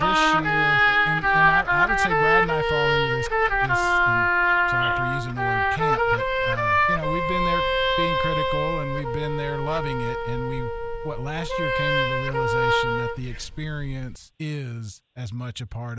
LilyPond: \new Staff \with { instrumentName = "oboe" } { \time 4/4 \tempo 4 = 146 dis'4 gis'2 g'4 | f'8 g'8 a'4 ais'2 | a'8 g'8 f'2.~ | f'4 g'4 a'8 ais'8 c''4 |
d''4 c''2.~ | c''2 ais'2~ | ais'1 | c''2 ais'2 | }